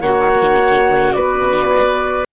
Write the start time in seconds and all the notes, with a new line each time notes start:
0.00 A#3 F#4 C#5 F#5
1.12 B3 B4 D5